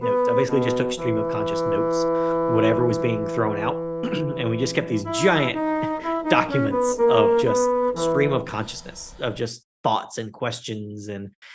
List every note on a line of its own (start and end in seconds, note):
0.00 0.47 B3
0.47 0.95 B2
0.96 5.03 E3
5.03 5.51 E4
5.53 6.01 D#4
6.02 6.23 E4
6.23 6.47 D#4
6.48 6.69 C#4
6.69 6.93 B3
6.97 7.44 A#3
7.44 7.92 B3
7.94 8.42 E3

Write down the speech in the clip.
notes i basically just took stream of conscious notes whatever was being thrown out and we just kept these giant documents of just stream of consciousness of just thoughts and questions and